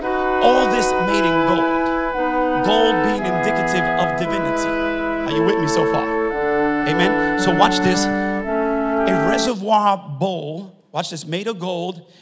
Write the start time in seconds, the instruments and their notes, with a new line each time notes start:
0.00 bassoon D#4, clarinet F#4, oboe B4, flute F#5
1.05 clarinet E4, bassoon E4, flute G#5
2.12 bassoon B3, clarinet D#4, flute F#5
2.63 oboe A4
3.16 bassoon E3, clarinet B3, oboe G#4, flute E5
4.23 bassoon G#3, clarinet E4, oboe B4
5.28 bassoon A3, oboe A4, flute C#5
6.30 bassoon D3, clarinet D4, flute F#5
6.89 bassoon E3
7.36 bassoon F#3
7.92 bassoon G3
8.43 bassoon A3, clarinet C#4, flute E5
8.96 oboe G4